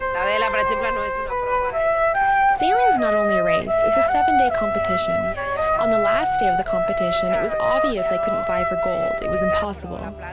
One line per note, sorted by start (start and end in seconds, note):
0.00 1.28 C5
1.28 1.71 B4
1.71 2.14 E5
2.14 2.56 G5
2.57 2.97 F#5
2.97 3.62 D#5
3.66 4.07 E5
4.07 4.49 F#5
4.49 5.35 E5
5.35 5.56 C#5
5.56 5.77 D#5
5.77 6.19 E5
6.19 6.62 F#5
6.65 7.49 E5
7.49 7.91 D#5
7.96 9.21 E5
9.21 9.64 D#5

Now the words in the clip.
La vela, per exemple, no és una prova i ja està. Sailing's not only a race, it's a seven day competition. On the last day of the competition, it was obvious I couldn't vie for gold. It was impossible.